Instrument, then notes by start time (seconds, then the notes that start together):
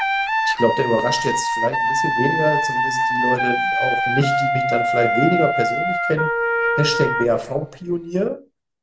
trumpet
0.00 G5
0.27 A5
0.57 A#5
1.72 A5
3.37 G5
4.21 F5
6.16 A#4